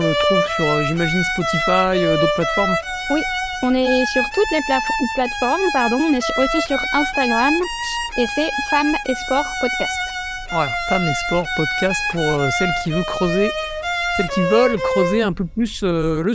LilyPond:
\new Staff \with { instrumentName = "violin" } { \time 4/4 \tempo 4 = 126 d''4 e''4 fis''4 e''4 | d''4 e''4 fis''2 | gis''4 a''2 gis''4~ | gis''4 e''4 fis''4 gis''4 |
ais''4 gis''2 fis''4~ | fis''2 f''2 | fis''4 gis''8 fis''8 f''4 dis''4~ | dis''4 f''4 cis''4 c''4 | }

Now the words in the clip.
le trouve sur, j'imagine, Spotify, d'autres plateformes? Oui, on est sur toutes les plateformes, pardon. On est aussi sur Instagram et c'est Femmes et Sport Podcast. Voilà, Femmes et Sport Podcast pour euh, celles qui veulent creuser, celles qui veulent creuser un peu plus euh, le